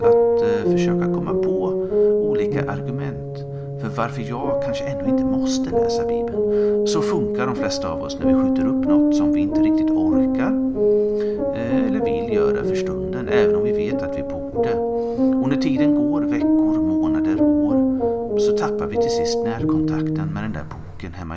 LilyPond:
\new Staff \with { instrumentName = "tuba" } { \time 4/4 \tempo 4 = 95 ais4 f4 fis4 gis4 | cis2. cis'4 | c'4 ais4 gis2 | cis'4 c'4 d'4 dis'4 |
c'4 gis4 cis'8 c'8 ais8 gis8 | fis4 gis4 cis'4 ais4 | c'4 d'4 dis'4. d'8 | c'8 ais8 gis4 ais4 dis4 | }